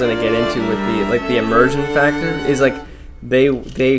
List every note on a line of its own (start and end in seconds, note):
0.00 0.28 A#3
0.00 1.15 D4
0.00 0.57 F4
0.00 0.59 D5
0.30 0.56 A3
0.56 1.13 G3
0.56 1.13 A#4
0.56 1.73 E5
1.13 1.70 A3
1.13 1.73 C#4
1.13 2.86 A4
1.71 2.84 D3
1.71 2.25 D4
1.71 2.88 F#5
2.25 2.82 C#4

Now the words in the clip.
gonna get into with the like the immersion factor is like they they